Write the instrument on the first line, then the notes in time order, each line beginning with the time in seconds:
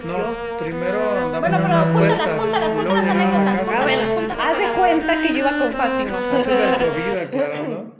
cello
0.00 A#3
0.71 B3
1.45 E3
2.17 A3
2.87 G3
3.58 A3
4.33 A#3
5.01 D#4
5.37 D4
5.72 C4
6.09 B3
6.44 C4
6.81 A#3